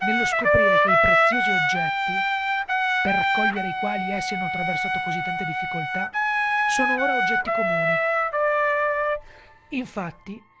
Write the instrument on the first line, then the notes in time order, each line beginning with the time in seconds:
trumpet
0.00 F#5
0.32 E5
0.44 D5
0.87 E5
1.32 F#5
1.75 G5
2.68 F#5
3.07 G5
3.55 F#5
6.12 G#5
6.97 F#5
7.46 E5
8.32 D5